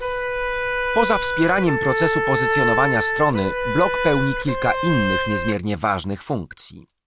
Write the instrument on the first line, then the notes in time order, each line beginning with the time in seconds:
oboe
0.00 B4
1.66 A4
3.33 B4
4.46 C5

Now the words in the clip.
Poza wspieraniem procesu pozycjonowania strony, blog pełni kilka innych niezmiernie ważnych funkcji.